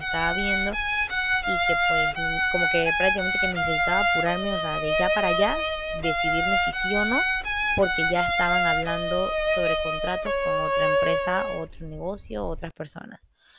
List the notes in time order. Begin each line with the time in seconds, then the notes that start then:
0.00 F#5
0.73 G#5
1.10 F#5
1.43 F5
2.15 F#5
2.85 G#5
3.18 F#5
3.55 F5
4.25 D#5
6.03 F5
6.72 F#5
7.44 G#5
7.82 F#5
8.14 F5
8.85 D#5
10.25 C#5